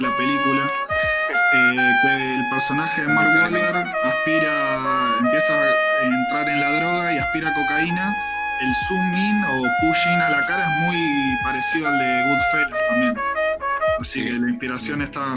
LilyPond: \new Staff \with { instrumentName = "trumpet" } { \time 4/4 \tempo 4 = 137 cis''2 dis''4 f''4 | g''4 gis''2 f''4 | dis''8 f''16 fis''16 dis''2 cis''4 | dis''2 f''2~ |
f''4 g''4 gis''2~ | gis''2 f''2 | g''4 gis''2 f''4~ | f''4 dis''4 cis''8 dis''8 cis''8 dis''8 | }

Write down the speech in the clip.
la película, eh, que el personaje de Mark Wahlberg aspira, empieza a entrar en la droga y aspira cocaína el zoom in o push in a la cara es muy parecido al de Goodfellas también. Así que la inspiración está,